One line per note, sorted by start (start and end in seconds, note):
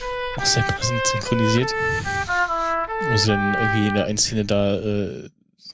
0.00 0.38 B4
0.38 0.79 G4
0.80 1.21 C5
1.24 1.61 B4
1.61 2.02 A4
2.04 2.24 G4
2.27 2.47 F4
2.47 2.87 E4
2.87 3.27 A4
3.27 4.09 G4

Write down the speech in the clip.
auch sehr passend synchronisiert. Wo sie dann irgendwie in der einen Szene da äh,